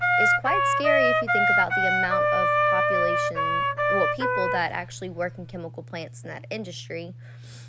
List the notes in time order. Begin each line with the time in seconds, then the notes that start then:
0.00 F5
0.44 C#5
0.83 D#5
1.26 F5
1.69 F#5
2.09 D5
3.34 C#5
3.77 D5
4.20 B4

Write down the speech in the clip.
is quite scary if you think about the amount of population, well, people that actually work in chemical plants in that industry.